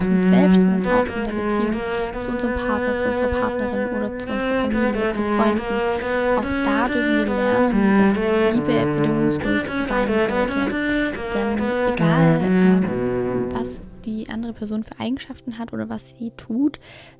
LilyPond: \new Staff \with { instrumentName = "cello" } { \time 4/4 \tempo 4 = 140 fis2 b8 ais8 gis4 | ais4 b2.~ | b2 c'4 b8 a8 | gis4 ais4 b4 cis'4 |
d'4 b4 g4 a4 | d2 d'8 cis'8 b8 a8 | b8 cis'8 d'4 ais4 b4 | e4 fis4 b,2 | }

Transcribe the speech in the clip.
zu uns selbst, sondern auch in der Beziehung zu unserem Partner, zu unserer Partnerin oder zu unserer Familie, zu Freunden. Auch da dürfen wir lernen, dass Liebe bedingungslos sein sollte. Denn egal, ähm, was die andere Person für Eigenschaften hat oder was sie tut,